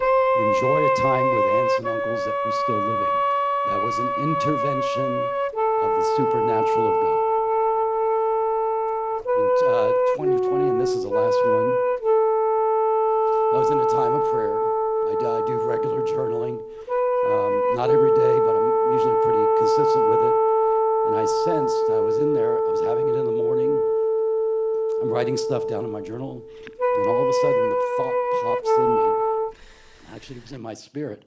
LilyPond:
\new Staff \with { instrumentName = "saxophone" } { \time 4/4 \tempo 4 = 65 c''2 cis''2~ | cis''2 a'2~ | a'2 b'4 fis'4 | b'4 a'2.~ |
a'2~ a'16 b'4 a'8.~ | a'1~ | a'1~ | a'4 b'2 a'4 | }